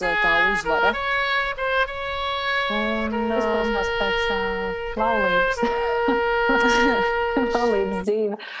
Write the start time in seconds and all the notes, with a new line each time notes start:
0.01 G#4
0.65 A#4
0.93 C#5
1.57 C5
1.86 C#5
3.11 A#4
4.97 C5
5.56 A#4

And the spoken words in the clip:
uh, tā uzvara. Un, uh, Izklausās pēc uh, laulības. laulības dzīve.